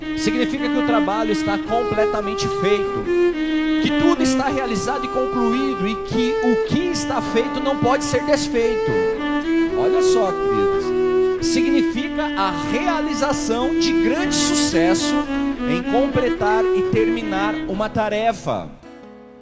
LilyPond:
\new Staff \with { instrumentName = "viola" } { \time 4/4 \tempo 4 = 108 dis'4 d'4 dis'4 gis'4 | g'4. f'8 dis'4 d'8 c'8 | g'2. a'4 | d'2.~ d'8 a'8~ |
a'8 d'8 e'8 fis'4 g'4 fis'8~ | fis'8 e'4 d'2~ d'8~ | d'8 e'4 d'4 e'8 d'8 cis'8 | b8 cis'8 d'16 e'16 fis'4 e'8 dis'4 | }